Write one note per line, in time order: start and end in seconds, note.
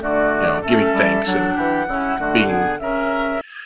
0.00 0.63 D3
0.00 0.62 A3
0.00 0.61 F#4
0.00 0.63 D5
0.61 0.92 A3
0.61 1.24 C#4
0.61 1.54 A4
0.61 1.25 E5
0.92 1.23 G3
1.24 1.56 F#3
1.24 1.86 D4
1.24 2.79 F#5
1.55 1.87 E3
1.55 1.85 G4
1.87 2.18 C#3
1.87 2.19 C#4
1.87 2.19 E4
2.18 2.79 D3
2.18 2.47 A3
2.18 2.47 F#4
2.47 2.78 B3
2.47 2.78 G#4
2.79 3.41 C#3
2.79 3.41 C#4
2.79 3.41 A#4
2.79 3.41 E5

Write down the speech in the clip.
you know, giving thanks and being